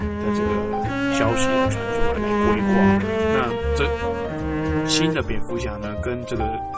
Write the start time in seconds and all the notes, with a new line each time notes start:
0.00 G#3
0.88 C#4
1.28 C4
1.72 A#3
2.15 G#3
2.58 G3
3.01 A3
3.43 A#3
4.29 D#3